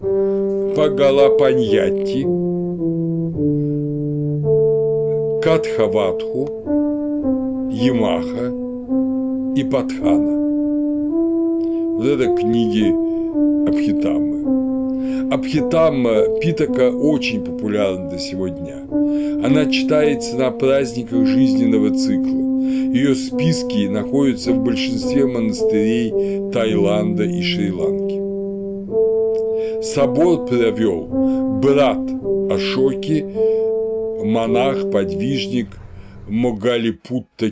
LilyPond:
\new Staff \with { instrumentName = "tuba" } { \time 4/4 \tempo 4 = 54 g4 a8 g8 f8 e8 d4 | a2 d'8 c'8 b4 | c'4 d'4 e'4 f'8 e'8 | d'4 c'4 b8 a8 b4 |
cis'4 d'8 c'8 ais4 c'4~ | c'4 b4 c'8 b8 a8 g8 | f4 g4 a4 b4 | c'4 g4 a4 g4 | }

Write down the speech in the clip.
Пагалапаньятти, Катхаватху, Ямаха и Патхана. Вот это книги Абхитаммы. Абхитамма Питака очень популярна до сего дня. Она читается на праздниках жизненного цикла. Ее списки находятся в большинстве монастырей Таиланда и Шри-Ланки. Собор провел брат Ашоки, монах-подвижник Могалипутта